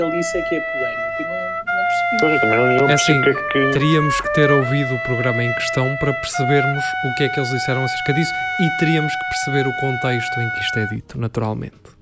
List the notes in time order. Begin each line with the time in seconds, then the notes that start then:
0.00 E5
1.66 F5
3.34 D5
3.79 C#5
4.24 D5
4.61 E5
6.33 F5
6.73 F#5